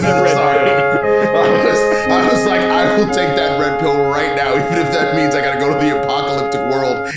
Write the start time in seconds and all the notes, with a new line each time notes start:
0.00 C#3 G#4 C#5 F5
1.01 G#3 C5 D#5
2.05 C4 D#5
3.07 C#4 C#5 F5